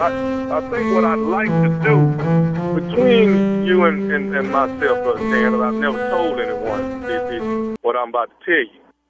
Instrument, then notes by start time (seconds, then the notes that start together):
double bass
0.00 C4
0.75 A3
1.47 E3
1.84 D3
2.22 E3
2.56 F3
2.98 G3
4.46 C4
4.79 B3
5.19 A3
5.92 B3
6.69 C4
7.02 B3
7.39 A3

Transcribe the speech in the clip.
I I think what I'd like to do between you and and, and myself, brother Tan, that I've never told anyone the, the, what I'm about to tell you.